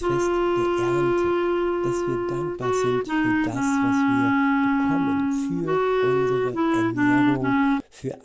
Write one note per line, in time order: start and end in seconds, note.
0.01 2.59 F4
2.59 3.03 F#4
3.06 3.49 D#4
3.52 5.64 C#4
5.64 6.51 F#4
6.52 6.93 E4
6.93 7.37 D4
7.40 7.80 C#4